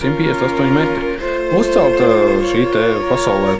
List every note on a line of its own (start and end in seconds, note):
0.00 1.20 A#3
0.00 1.20 C#4
0.00 1.18 F4
0.00 1.18 A#4
1.18 2.41 A3
1.18 3.59 F4
1.18 2.98 C5
1.18 2.39 C5
2.39 3.59 A#3
2.39 3.59 C#5
3.01 3.59 A#4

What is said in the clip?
158 metri. Uzcelta šī pasaulē